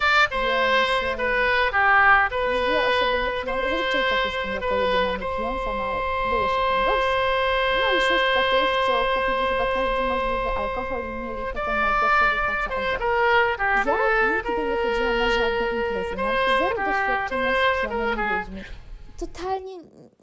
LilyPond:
\new Staff \with { instrumentName = "oboe" } { \time 4/4 \tempo 4 = 104 d''8 c''4. b'4 g'4 | b'2 c''2 | b'4 c''2.~ | c''1~ |
c''1 | d''2 c''8 ais'4 g'8 | a'4 ais'2. | c''4 g'4 c''4 ais'8 gis'8 | }